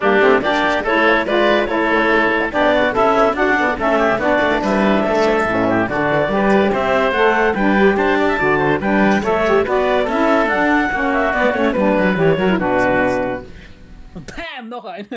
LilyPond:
<<
  \new Staff \with { instrumentName = "clarinet" } { \time 4/4 \tempo 4 = 143 g'4 d''4 cis''4 d''4 | cis''2 d''4 e''4 | fis''4 e''4 d''4 e''4~ | e''2 d''2 |
e''4 fis''4 g''4 a''4~ | a''4 g''4 e''4 d''4 | e''4 fis''4. e''8 d''8 cis''8 | b'4 cis''4 b'2 | }
  \new Staff \with { instrumentName = "oboe" } { \time 4/4 d'4 g'4 a'4 b'4 | a'2 g'8 fis'8 e'4 | d'4 a'8 g'8 fis'4 b'4 | a'4. g'8 fis'4 b'4 |
c''2 b'4 c''8 d''16 e''16 | d''8 c''8 b'4 cis''4 b'4 | a'2 fis'2 | b'4. ais'8 fis'2 | }
  \new Staff \with { instrumentName = "saxophone" } { \time 4/4 ais8 c'8 d'4 e'4 f'4 | e'2 d'4 a'4 | fis'8 b8 cis'4 d'2~ | d'4 cis'4 d'4 g'4~ |
g'4 a'4 d'8 g'4. | fis'4 d'4 a'8 g'8 fis'4 | e'4 d'4 cis'4 b8 cis'8 | d'4 g'8 fis'16 e'16 d'2 | }
  \new Staff \with { instrumentName = "cello" } { \time 4/4 g8 a8 ais4 a4 gis4 | a2 b4 cis'4 | d'4 a4 b8 a8 g4 | a4 a,4 d4 g4 |
c'4 a4 g4 d'4 | d4 g4 a4 b4 | cis'4 d'4 ais4 b8 a8 | g8 fis8 e8 fis8 b,2 | }
>>